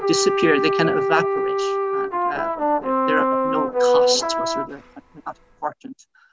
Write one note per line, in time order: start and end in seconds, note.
0.00 2.11 G4
2.11 2.34 F4
2.36 2.58 E4
2.58 2.81 D4
2.81 3.72 C4
3.72 4.18 B3
4.21 4.67 E4